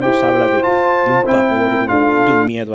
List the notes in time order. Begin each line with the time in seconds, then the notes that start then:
0.00 E4 G4 C5 G5
0.62 F4 A5
1.25 C4 E4 G5
1.57 A#4
1.87 D4 F4 A4 F5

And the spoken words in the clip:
nos habla de, un pavor, de un, de un, miedo